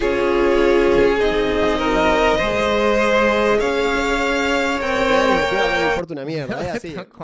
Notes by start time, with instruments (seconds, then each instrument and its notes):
0.00 cello C#4, viola F4, violin G#4 C#5
1.19 cello C4, viola D#4, violin D#5
1.78 violin A#4
2.37 cello G#3, viola G#4, violin C5
3.59 cello C#4, violin C#5 F5
4.80 cello C4, viola A#4, violin G5
5.40 cello A#3